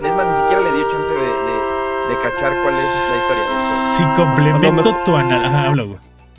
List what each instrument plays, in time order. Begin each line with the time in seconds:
0.00 bassoon D#3, clarinet G4, oboe A#4, flute G5
0.58 flute A#5
1.14 bassoon E4, oboe C5
2.30 bassoon F4, clarinet F4, flute A5
3.45 clarinet C4, bassoon E4, flute A#5
4.59 clarinet F4, bassoon F4, flute A5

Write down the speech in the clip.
Es más, ni siquiera le dio chance de, de- de cachar cuál es la historia del juego. Si complemento mejor- tu análisis. Habla, güey.